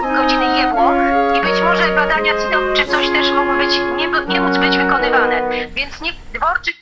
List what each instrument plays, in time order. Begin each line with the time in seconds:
0.00 bassoon C4, clarinet D#4, oboe D#5, flute G#5
0.38 flute F#5
0.71 bassoon C#4, clarinet F4, oboe C#5, flute F5
1.10 clarinet G#4
1.42 bassoon F#3, clarinet A#4, flute D#5
2.14 bassoon G#3, clarinet G#4, oboe C5
2.48 clarinet F#4
2.84 bassoon C#3, clarinet F4, oboe G#4, flute C#5
4.26 bassoon F#3, clarinet C#4, oboe F#4, flute A#4
4.95 bassoon D#3, clarinet B3, flute B4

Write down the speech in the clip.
godziny jebło i być może badania CITOP czy coś też mogły być, nie, nie móc być wykonywane. Więc niech Dworczyk